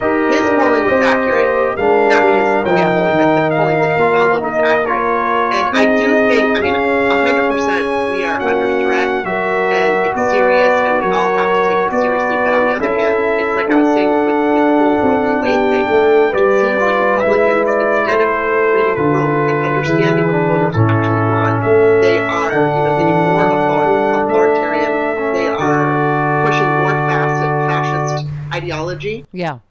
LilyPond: <<
  \new Staff \with { instrumentName = "trumpet" } { \time 4/4 \tempo 4 = 68 dis''2 f''4 g''4 | f''4 dis''8 cis''4 dis''4 f''8~ | f''8 gis''4 fis''4 e''4 d''8~ | d''8 cis''4 d''4 e''4 fis''8~ |
fis''4. g''4 d''4 e''8 | d''8 c''4 b'2 a'8~ | a'8 e''4 fis''2 e''8~ | e''4 d''2. | }
  \new Staff \with { instrumentName = "horn" } { \time 4/4 ais'4 c''4 ais'2~ | ais'2~ ais'8 gis'4.~ | gis'4. fis'4 ais'4 b'8~ | b'8 ais'4 b'4 a'4.~ |
a'4. g'8 a'8 b'4.~ | b'8 a'2 gis'4 e'8~ | e'8 a'2.~ a'8~ | a'1 | }
  \new Staff \with { instrumentName = "trombone" } { \time 4/4 g'2 d'4 dis'4~ | dis'8 f'8 dis'8 f'4 dis'4 cis'8~ | cis'2~ cis'8 fis'4.~ | fis'2~ fis'8 e'4 d'8~ |
d'2~ d'8 g'8 f'8 e'8~ | e'4. f'4 e'8 d'8 cis'8~ | cis'4. d'2~ d'8~ | d'8 cis'8 fis'2. | }
  \new Staff \with { instrumentName = "tuba" } { \time 4/4 dis'8 d'8 c'8 ais8 gis8 g8 f8 dis8~ | dis8 ais2 c'4 cis'8~ | cis'4. ais4 fis4 b8~ | b8 fis4 b4 cis'4 d'8~ |
d'4 c'8 b8 a8 g4 gis8~ | gis8 a4 d4 e4 a,8~ | a,8 a4 d8 e8 fis8 g8 a8~ | a4 d2. | }
>>